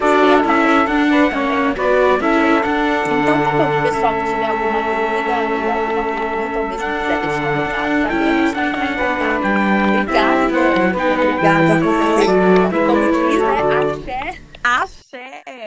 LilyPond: <<
  \new Staff \with { instrumentName = "trumpet" } { \time 4/4 \tempo 4 = 137 d''4 e''4 fis''2 | d''4 e''4 fis''2~ | fis''4 e''2.~ | e''2.~ e''8 fis''8~ |
fis''2~ fis''8 g''4 fis''8~ | fis''4. g''4. e''4 | fis''4 g''8 fis''8 g''4 cis''4 | d''4 e''8 d''8 cis''4 d''4 | }
  \new Staff \with { instrumentName = "saxophone" } { \time 4/4 a'2~ a'8 b'8 cis''4 | b'4 a'2.~ | a'1~ | a'1~ |
a'1~ | a'8 b'2~ b'8 g'4 | c''4 b'2 a'4~ | a'4 b'4. a'4. | }
  \new Staff \with { instrumentName = "viola" } { \time 4/4 fis'4 e'4 d'4 cis'4 | fis'4 e'4 d'2~ | d'4 cis'2.~ | cis'2.~ cis'8 d'8~ |
d'2~ d'8 e'4 d'8~ | d'2. e'4~ | e'4 dis'4 e'2 | fis'4 e'4. fis'16 g'16 fis'4 | }
  \new Staff \with { instrumentName = "cello" } { \time 4/4 d'4 cis'4 d'4 ais4 | b4 cis'4 d'4 d4~ | d4 a2.~ | a2.~ a8 d'8~ |
d'8 d4 d'4 cis'4 d'8 | cis'8 b8 a8 g4. c'4 | b8 fis8 b4 e4 a4 | fis4 gis4 a4 d4 | }
>>